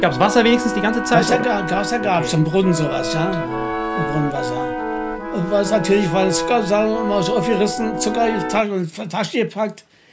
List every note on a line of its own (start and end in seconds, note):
0.00 2.57 B2
0.00 2.59 D#4
0.00 2.60 F#4
0.00 2.60 B4
2.59 3.46 G#3
2.59 4.31 E4
2.59 3.46 B4
2.59 3.46 E5
3.46 4.31 A3
3.46 4.33 C#5
3.46 5.17 F#5
4.31 4.75 B3
4.31 5.17 D#4
4.31 8.19 B4
4.76 5.17 A3
5.17 5.60 G#3
5.17 7.75 E4
5.17 6.90 G#5
5.63 6.03 F#3
6.03 6.88 E3
6.90 7.74 B3
6.90 8.61 F#5
7.74 8.60 B2
7.74 8.61 D#4
8.19 8.61 A4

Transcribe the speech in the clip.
Gab es Wasser wenigstens die ganze Zeit? Wasser, gab es im Brunnen sowas, ja. Im Brunnenwasser. Und was natürlich war, Zucker, sagen wir so aufgerissen, Zucker gepackt und Tasche gepackt,